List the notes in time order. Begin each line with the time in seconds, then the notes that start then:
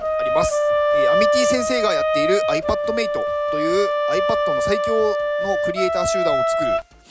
0.00 D#5
0.50 D5
1.56 D#5
2.62 D5
5.75 E5